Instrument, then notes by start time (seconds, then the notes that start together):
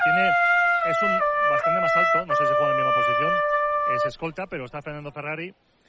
trumpet
0.00 F5
0.81 E5
1.19 D5
1.62 E5
2.28 D5